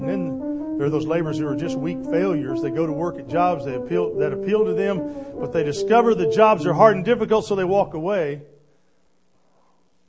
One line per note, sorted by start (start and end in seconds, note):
0.00 0.40 C4
0.40 0.59 D4
0.59 0.80 D#4
0.83 1.24 D#3
1.24 1.42 D#4
1.42 1.63 D4
1.63 2.04 C4
2.04 2.45 D4
2.48 2.86 E4
2.86 3.27 C#4
3.29 3.47 D4
3.47 3.68 C#4
3.68 3.89 B3
3.91 4.11 A3
4.13 4.53 G3
4.53 4.94 A3
4.95 5.13 D4
5.13 5.33 C#4
5.37 5.54 B3
5.54 5.74 A3
5.74 6.16 G3
6.18 6.56 A3
6.56 6.97 D3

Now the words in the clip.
And then there are those laborers who are just weak failures. They go to work at jobs that appeal, that appeal to them, but they discover the jobs are hard and difficult, so they walk away.